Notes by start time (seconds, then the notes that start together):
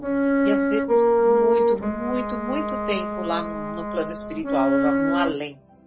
0.00 C#4
0.87 A#3
1.81 G#3
4.42 C#4